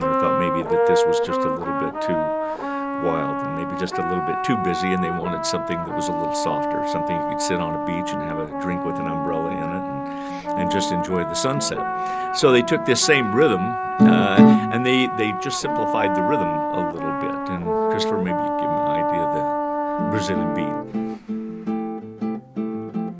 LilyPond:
\new Staff \with { instrumentName = "trombone" } { \time 4/4 \tempo 4 = 92 c'4 ais4 c'8 cis'8 dis'4 | cis'2 fis'2 | e'4 d'2.~ | d'4 cis'2. |
d'4 e'4 fis'4 e'4 | fis'1 | d'2 cis'4 a4 | d'1 | }